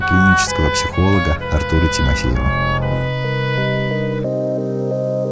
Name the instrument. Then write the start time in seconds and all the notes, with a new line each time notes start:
oboe
0.00 F#4
0.46 B4
0.92 C#5
1.39 B4
2.34 C#5
2.81 B4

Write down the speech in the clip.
клинического психолога Артура Тимофеева.